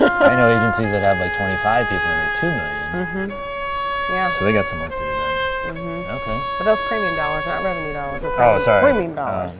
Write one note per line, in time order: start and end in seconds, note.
0.00 0.81 F4
0.81 3.28 G#4
3.28 4.89 C#5
4.89 5.72 C5
5.74 8.21 C#5
8.22 9.03 B4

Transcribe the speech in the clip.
I know agencies that have like twenty-five people and are two million. Mm-hmm. Yeah. So they got some work to do then. Mm-hmm. Okay. But those premium dollars, not revenue dollars. But Oh, premium, sorry. Premium Oh, dollars.